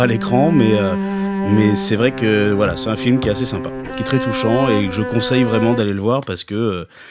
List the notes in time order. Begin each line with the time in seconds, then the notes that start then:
0.00 G3
1.90 C3
3.88 C4
4.83 B3